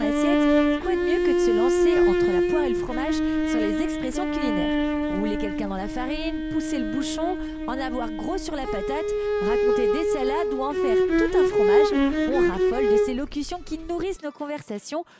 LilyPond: \new Staff \with { instrumentName = "viola" } { \time 4/4 \tempo 4 = 146 d'2 f'2~ | f'2. dis'4~ | dis'2 d'2~ | d'2 dis'2~ |
dis'1~ | dis'4 gis'2.~ | gis'2 fis'4 e'8 fis'8 | gis'4 cis'8 dis'8 f'8 fis'8 gis'4 | }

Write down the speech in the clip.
assiette, quoi de mieux que de se lancer entre la poire et le fromage sur les expressions culinaires? Rouler quelqu'un dans la farine, pousser le bouchon, en avoir gros sur la patate, raconter des salades ou en faire tout un fromage, on raffole de ces locutions qui nourrissent nos conversations